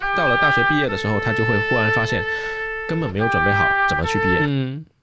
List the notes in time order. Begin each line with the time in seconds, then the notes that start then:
0.00 G4
0.87 A4
3.18 G4
4.03 A4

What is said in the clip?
到了大学毕业的时候，他就会忽然发现。根本没有准备好怎么去毕业，嗯，